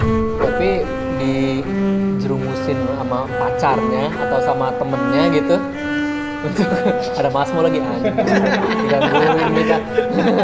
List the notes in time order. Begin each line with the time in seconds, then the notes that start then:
0.00 A3
0.45 B3
0.81 C4
1.64 G3
2.45 C4
3.28 B3
3.71 A3
4.14 B3
4.91 C#4
5.73 D4
6.57 B3
7.39 C4
8.21 G3
8.65 A3
9.03 B3
9.46 A3
9.86 B3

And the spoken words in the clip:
Tapi dijerumusin sama pacarnya atau sama temennya gitu. Untuk ada masmo lagi anjing. Digangguin kita.